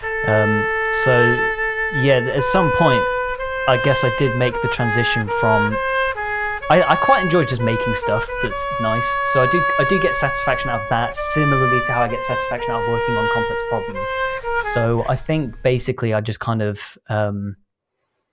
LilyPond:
\new Staff \with { instrumentName = "oboe" } { \time 4/4 \tempo 4 = 129 a'1~ | a'4 b'2~ b'16 c''8.~ | c''4.~ c''16 ais'8 gis'4 ais'8.~ | ais'16 c''4 gis'4 cis''4.~ cis''16~ |
cis''16 b'4 ais'8 b'8 cis''4.~ cis''16~ | cis''1 | d''2 c''4 ais'4~ | ais'2 c''4 ais'8 gis'8 | }